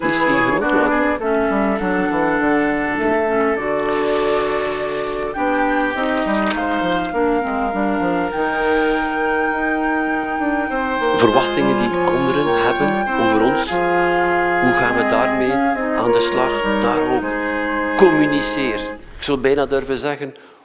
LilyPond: <<
  \new Staff \with { instrumentName = "flute" } { \time 4/4 \tempo 4 = 101 b'8 cis''8 d''4 e''4 fis''4~ | fis''4 e''4 d''2~ | d''4 g''4 dis''4 f''4~ | f''2 g''2~ |
g''2. gis''4~ | gis''4 g''2 f''4~ | f''4 dis''4 f''8 dis''8 cis''4~ | cis''4 c''2. | }
  \new Staff \with { instrumentName = "oboe" } { \time 4/4 gis'4 fis'8 gis'8 a'2~ | a'1~ | a'4 g'2 c''4 | ais'1~ |
ais'2 c''2 | cis''2 c''8 ais'8 gis'4~ | gis'2. ais'4~ | ais'4 gis'2. | }
  \new Staff \with { instrumentName = "clarinet" } { \time 4/4 e'4 d'4 cis'4 d'4~ | d'4. cis'8 fis'2~ | fis'4 d'4 dis'2 | d'8 c'8 d'4 dis'2~ |
dis'2. f'4~ | f'2 e'4 f'4~ | f'4 c'4 cis'8 dis'8 f'4 | dis'1 | }
  \new Staff \with { instrumentName = "bassoon" } { \time 4/4 e4 b4 a8 g8 fis8 e8 | d4 a4 d2~ | d4 b4 c'8 g8 gis8 f8 | ais8 gis8 g8 f8 dis2 |
dis'4. d'8 c'8 ais8 gis8 g8 | f4 ais8 g8 c'4 f4~ | f4 gis4 cis'8 c'8 ais8 gis8 | g8 dis8 gis2. | }
>>